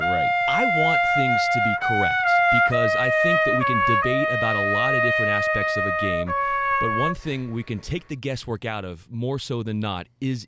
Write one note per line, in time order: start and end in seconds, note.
0.00 1.79 F5
1.80 2.24 F#5
2.24 2.69 F5
2.71 3.60 D#5
3.60 4.02 C#5
4.02 6.26 D#5
6.26 7.16 C#5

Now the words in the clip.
it right? I want things to be correct because I think that we can debate about a lot of different aspects of a game, but one thing we can take the guesswork out of more so than not is